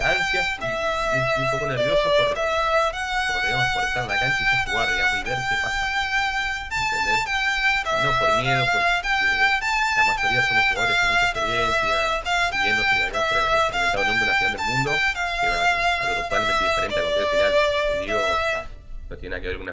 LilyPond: \new Staff \with { instrumentName = "violin" } { \time 4/4 \tempo 4 = 103 g''4 e''2 d''4 | e''4 fis''2 g''4 | fis''4 g''2~ g''8 a''8~ | a''8 g''4 e''4 f''4 g''8~ |
g''8 a''4 g''4 f''4 e''8~ | e''4 f''8 g''4 e''4 f''8 | g''4 a''8 g''8 f''2 | e''4 d''2 e''4 | }